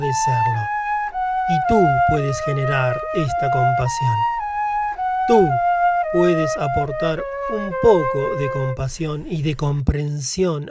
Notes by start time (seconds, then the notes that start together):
0.00 A5
0.54 G#5
1.12 F#5
1.64 F5
2.16 D#5
3.27 F5
3.84 A#5
4.39 G#5
4.95 F#5
5.49 F5
6.03 D#5
6.59 F5
6.87 D#5
7.16 C#5
7.70 C5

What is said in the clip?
de serlo, y tú puedes generar esta compasión. Tú puedes aportar un poco de compasión y de comprensión